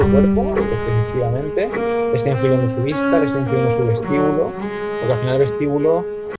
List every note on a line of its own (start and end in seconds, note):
0.00 0.56 G3
0.58 1.74 G#3
1.75 2.33 A#3
2.33 2.90 C4
2.90 3.46 C#4
3.46 4.04 A#3
4.04 4.60 F#3
4.60 6.33 G#3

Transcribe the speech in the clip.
el cuerpo, propiciativamente. Le está influyendo su vista, le está influyendo su vestíbulo, porque al final el vestíbulo